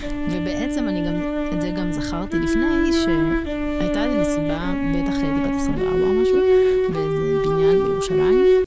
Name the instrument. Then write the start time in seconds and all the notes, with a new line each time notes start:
viola
0.00 D4
2.30 E4
3.45 D4
4.62 C#4
5.77 F#4
6.93 G4
8.08 F#4